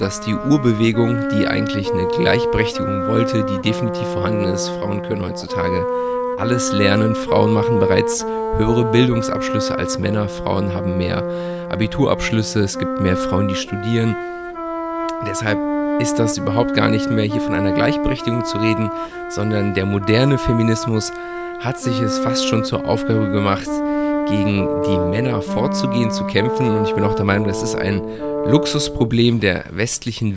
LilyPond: \new Staff \with { instrumentName = "bassoon" } { \time 4/4 \tempo 4 = 66 gis4 cis'4 ais4 c'4 | f2 b4 c'4 | ais4 a4 c'4 f4~ | f2 c'4 f'4 |
e'4 d'4 cis'4 d'4 | e'4 f'4 e'4 f'4 | c'4 cis'4 d'4 d4 | g4 a4 a,4 d4 | }